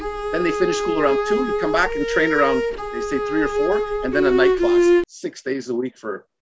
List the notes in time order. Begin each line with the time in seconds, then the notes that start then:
0.00 G#4
1.84 A#4
2.77 G#4
4.12 F#4
4.58 F4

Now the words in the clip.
Then they finished school around two. He'd come back and train around they say three or four, and then a night class six days a week for